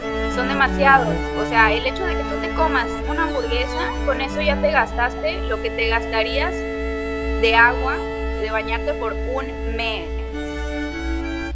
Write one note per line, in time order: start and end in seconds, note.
0.00 0.30 A3
0.00 0.61 C#4
0.00 3.65 A4
0.00 0.61 E5
0.32 0.62 G3
0.62 0.92 F#3
0.62 1.83 D4
0.62 1.86 F#5
0.92 1.20 E3
1.20 1.81 D3
1.84 3.04 A3
1.84 3.05 C#4
1.84 3.04 E5
3.04 3.35 D4
3.04 4.88 D4
3.04 4.25 F#5
3.37 3.63 C#4
3.63 3.93 B3
3.63 4.88 B4
3.96 4.27 A3
4.27 4.86 G3
4.27 10.33 E5
4.86 10.32 A3
4.86 10.32 C#4
4.86 11.52 A4
10.32 10.92 D4
10.32 11.23 F#5
10.92 11.52 C#4
10.92 11.52 E4
11.23 11.52 G5